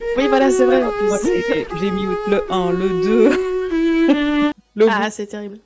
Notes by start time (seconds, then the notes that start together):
0.01 A#4
0.19 G#4
0.40 F#4
0.81 G#4
1.25 A#4
1.69 G#4
2.48 F#4
3.70 E4
4.11 D4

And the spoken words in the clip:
Oui, voilà, c'est vrai en plus. J'ai mis le 1, le 2. le ah, c'est terrible.